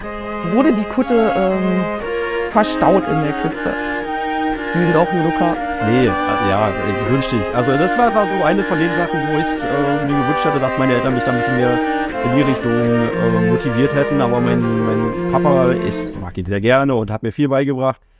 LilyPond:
<<
  \new Staff \with { instrumentName = "flute" } { \time 4/4 \tempo 4 = 119 dis''2 f''4 dis''4 | cis''4 dis''4 f''8 fis''8 gis''4 | g''4 gis''4 g''4 f''4 | g''4 dis''2 f''4 |
g''4 gis''4 g''4 f''4 | g''4 dis''4 f''4 g''4 | f''8 dis''8 d''4 c''4 d''4~ | d''4 c''2. | }
  \new Staff \with { instrumentName = "viola" } { \time 4/4 c''2 cis''4 c''4 | ais'4 gis'2 ais'4~ | ais'2.~ ais'8 c''8 | d''4 c''2 ais'4~ |
ais'1 | d''4 c''4 ais'2 | c''4 ais'4. a'8 ais'4~ | ais'8 gis'8 g'4 f'4. dis'8 | }
  \new Staff \with { instrumentName = "cello" } { \time 4/4 gis'1 | f'4 dis'4 cis'8 dis'8 f'4 | dis'4 f'4 dis'4 d'4~ | d'4 g'4 gis'4 f'4 |
dis'4 f'4 dis'4 d'4 | g'2 f'4 dis'8 d'8 | c'4 d'8 dis'8 f'2 | ais2. a4 | }
  \new Staff \with { instrumentName = "cello" } { \time 4/4 gis2 cis'4 gis4 | ais4 c'4 cis'4 d'4 | dis'4 d'4 dis'4 ais4 | b4 c'2 d'4 |
dis'4 d'4 dis'4 ais4 | b4 c'4 d'4 dis'4 | a4 ais4 f4 ais8 gis8 | g8 f8 dis4 f2 | }
>>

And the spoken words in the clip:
wurde die Kutte ähm, verstaut in der Kiste. Sie sind auch Judoka. Nee, äh, ja, wünschte ich. Also das war, war so eine von den Sachen, wo ich äh, mir gewünscht hätte, dass meine Eltern mich da ein bisschen mehr in die Richtung äh, motiviert hätten. Aber mein, mein Papa, ich mag ihn sehr gerne und hat mir viel beigebracht.